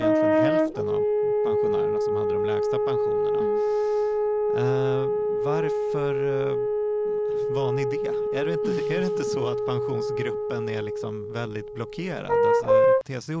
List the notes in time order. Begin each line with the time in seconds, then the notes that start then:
0.00 D#4
0.74 G#4
12.27 A#4
12.67 C5